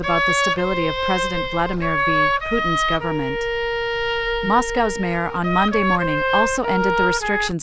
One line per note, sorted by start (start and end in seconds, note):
0.02 0.56 C#5
0.56 1.76 C5
1.80 2.40 C#5
2.40 2.99 D#5
2.99 5.39 A#4
5.43 5.71 D#5
5.71 5.98 C#5
5.98 6.58 C5
6.63 7.20 A#4
7.20 7.50 G#4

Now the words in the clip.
about the stability of President Vladimir V. Putin's government. Moscow's mayor on Monday morning also ended the restrictions